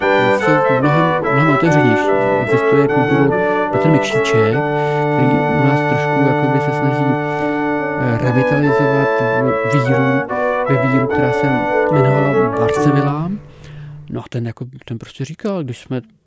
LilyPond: <<
  \new Staff \with { instrumentName = "trumpet" } { \time 4/4 \tempo 4 = 146 g''4 fis''8 e''8 d''4 e''4 | fis''4 e''2 fis''4 | d''4 e''2 fis''4~ | fis''1~ |
fis''1 | gis''4 a''2 e''4 | fis''4 d''4 e''4 fis''4~ | fis''4 e''4. d''4. | }
  \new Staff \with { instrumentName = "horn" } { \time 4/4 b'4 c''4 b'4 a'8 g'8 | fis'4 b'4 a'2~ | a'4 b'4 a'2~ | a'1~ |
a'1 | b'4 cis''2.~ | cis''4 b'4. a'4. | b'2 a'2 | }
  \new Staff \with { instrumentName = "trombone" } { \time 4/4 d'4 a'4 fis'4 e'4 | d'2 cis'4 d'8 cis'8 | d'2 cis'4 d'4~ | d'1~ |
d'1~ | d'4 e'2. | cis'4 fis'4 e'4 d'4~ | d'2 cis'4 fis'4 | }
  \new Staff \with { instrumentName = "tuba" } { \time 4/4 g4 a4 b4 cis'4 | d'4 g4 a4 d8 e8 | fis4 g4 a4 d4~ | d1~ |
d2 d'4 cis'4 | b4 a2. | ais4 b4 cis'4 d'8 cis'8 | b8 a8 g4 a4 d4 | }
>>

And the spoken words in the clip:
eh, jsou mnohem, mnohem otevřenější. Existuje kulturolog Petr Mikšíček, který mm-hmm. u nás trošku jakoby se snaží revitalizovat víru ve víru, která se jmenovala Barcevila. No a ten, jako, ten prostě říkal, když jsme